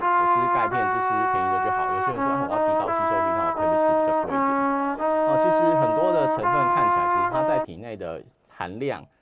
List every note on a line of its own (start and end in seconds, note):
0.00 0.71 F4
0.71 2.14 F#4
2.14 2.50 C#4
2.50 2.85 D#4
2.86 3.56 E4
3.56 4.27 D#4
4.28 4.98 C#4
4.98 6.41 D#4
6.42 7.31 F4
7.31 7.65 D#4